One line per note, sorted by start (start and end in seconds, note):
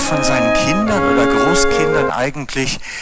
0.00 0.88 C4
0.00 0.83 D#4
0.00 0.85 G#5
0.08 0.86 D#5
0.85 1.68 C#4
0.85 2.10 G#4
0.85 1.89 C#5
0.85 2.09 F5
1.68 2.09 A#3
1.91 2.10 C5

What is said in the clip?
von seinen Kindern oder Großkindern eigentlich